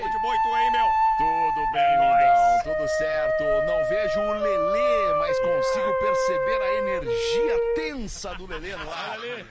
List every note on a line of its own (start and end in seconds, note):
0.00 1.74 A5
1.74 2.62 F5
2.63 4.39 D#5
4.39 5.27 D5
5.27 7.03 C5
7.03 7.92 A#4